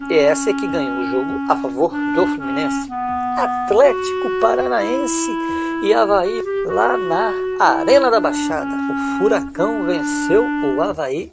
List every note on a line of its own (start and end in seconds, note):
0.00 1.90 C#4
1.90 2.37 D4
2.37 2.85 C#4
2.87 3.80 B3
3.80 4.75 F#4
4.76 6.19 E4
6.21 6.44 F#4
6.44 6.67 G4
6.67 7.62 F#4
7.62 8.10 E4
8.10 8.55 D4
8.55 9.50 C#4
9.55 10.94 D4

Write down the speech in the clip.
e essa é que ganhou o jogo a favor do Fluminense. Atlético Paranaense e Havaí lá na Arena da Baixada. O Furacão venceu o Havaí